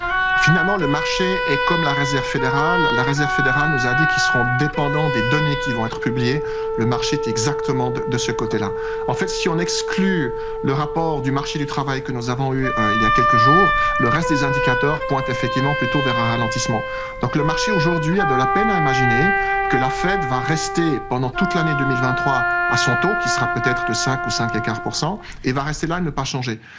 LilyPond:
\new Staff \with { instrumentName = "oboe" } { \time 4/4 \tempo 4 = 76 fis'4 b'2 ais'4 | fis'2 b'4. a'8~ | a'1~ | a'1 |
d''2 b'4 c''4~ | c''2 b'4 g'4~ | g'2. f'4~ | f'1 | }